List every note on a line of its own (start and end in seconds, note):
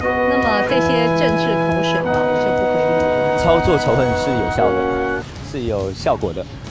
0.00 0.68 B3
0.00 0.69 F#4
0.00 4.56 B4
0.00 0.67 D#5
0.68 2.02 E3
0.68 2.03 E4
0.68 2.03 G#5
2.02 4.55 B3
2.02 4.58 D#4
2.02 5.22 F#5
4.56 5.22 A#3
4.56 5.22 C#4
4.56 5.22 F#4